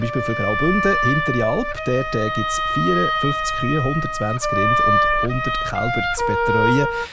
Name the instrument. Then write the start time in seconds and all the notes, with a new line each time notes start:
oboe
0.00 D5
1.75 D#5
4.41 D5
5.28 D#5
5.74 F5
6.17 A#4